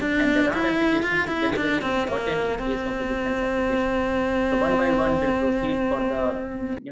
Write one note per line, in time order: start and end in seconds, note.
0.00 0.52 D4
0.53 1.02 E4
1.02 1.27 F4
1.27 1.53 E4
1.56 1.81 D4
1.81 2.07 C4
2.08 2.59 A#3
2.59 6.76 C4